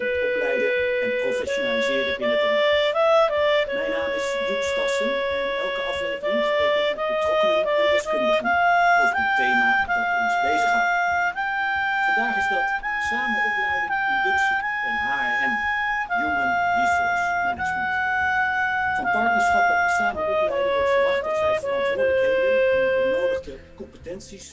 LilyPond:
\new Staff \with { instrumentName = "clarinet" } { \time 4/4 \tempo 4 = 82 b'2 cis''4 d''4 | e''8 d''8 cis''2.~ | cis''8 d''4 dis''4 d''8 dis''8 f''8~ | f''8 g''4 f''2 g''8~ |
g''4. gis''4. g''4 | gis''2 f''2 | fis''2 f''4. dis''8 | cis''4 dis''8 cis''8 c''2 | }